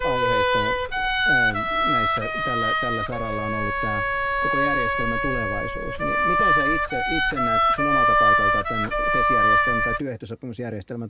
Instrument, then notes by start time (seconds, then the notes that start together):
oboe
0.00 B4
0.91 F#5
1.53 E5
2.20 D#5
3.11 C#5
5.98 D5
6.89 F#5
7.35 E5
7.77 D5
8.64 E5
8.90 D5